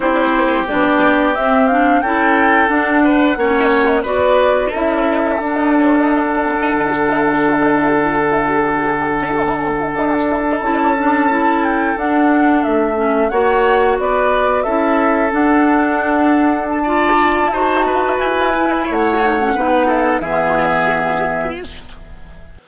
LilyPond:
<<
  \new Staff \with { instrumentName = "flute" } { \time 4/4 \tempo 4 = 89 c''4 d''4 e''8 f''8 g''4 | fis''2 d''4 e''4 | fis''1~ | fis''2.~ fis''8. a''16~ |
a''4~ a''16 g''8 fis''4 e''4 fis''16~ | fis''8. d''4 e''4 fis''4~ fis''16~ | fis''8. a''2~ a''16 gis''4 | fis''2 e''2 | }
  \new Staff \with { instrumentName = "oboe" } { \time 4/4 g'2. a'4~ | a'8 b'8 cis''4 b'4 a'4~ | a'1~ | a'1~ |
a'2.~ a'8. cis''16~ | cis''8. b'4 a'2~ a'16~ | a'4 d''4 c''8 b'4. | cis''4 b'8 a'8 gis'2 | }
  \new Staff \with { instrumentName = "clarinet" } { \time 4/4 e'4 d'4 c'8 d'8 e'4 | d'4 cis'4 fis'4 e'4 | d'1~ | d'2.~ d'8. e'16~ |
e'16 d'8 e'4 d'4. cis'8 fis'16~ | fis'4.~ fis'16 e'4 d'4~ d'16~ | d'4 f'4 fis'4. e'8~ | e'8 dis'16 cis'16 dis'4 b2 | }
  \new Staff \with { instrumentName = "bassoon" } { \time 4/4 c'4 b4 c'4 cis'4 | d'4 ais4 b4 cis'4 | d'2 d2~ | d2~ d8. d'4 cis'16~ |
cis'4.~ cis'16 d'4 a4 ais16~ | ais8. b4 cis'4 d'4~ d'16~ | d'2 dis'4 e'4 | a4 b4 e2 | }
>>